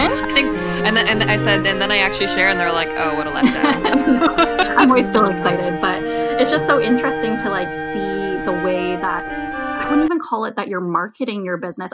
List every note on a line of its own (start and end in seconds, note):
0.00 0.53 G#3
0.00 0.54 D#4
0.00 1.38 G#4
0.00 0.54 C5
0.53 1.08 F3
0.53 1.08 F4
0.53 1.08 C#5
1.08 1.64 C3
1.08 1.64 D#4
1.08 2.17 D#5
1.38 1.61 A#4
1.61 2.18 C4
1.61 2.18 G#4
1.61 2.43 C5
2.18 2.72 D4
2.18 2.73 F4
2.18 2.71 F5
2.43 3.25 A#4
2.71 3.00 D#4
2.71 3.80 G5
2.77 4.34 D#4
3.00 3.27 D4
3.28 3.52 C4
3.28 4.37 C5
3.52 3.80 A#3
3.81 4.37 G#3
3.81 4.90 F5
4.34 4.63 A#3
4.34 4.89 D4
4.34 9.52 A#4
4.63 4.90 G#3
4.91 5.16 G3
4.91 6.26 D#4
4.91 6.01 G5
5.16 5.43 F3
5.45 5.99 D#3
5.99 6.53 A#3
5.99 6.54 F5
6.26 6.53 D4
6.54 8.44 D#3
6.54 9.52 D#4
6.54 8.72 G5
8.44 9.26 D#4
8.72 8.98 F5
8.98 10.07 G5
9.28 9.51 D4
9.51 9.79 C4
9.51 10.07 D4
9.51 10.06 D5
9.83 10.08 B3